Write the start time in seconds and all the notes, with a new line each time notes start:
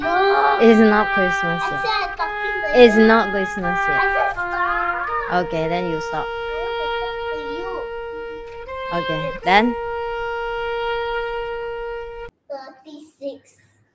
0.00 G4
2.18 G#4
3.61 G4
4.35 F4
5.07 A#4
8.66 C5
9.41 A#4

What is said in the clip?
No. It's not Christmas I yet. said I'm talking to It's you. not Christmas yet. I said stop. Okay, then you stop. I want to talk to you. Okay, Oops. then 36.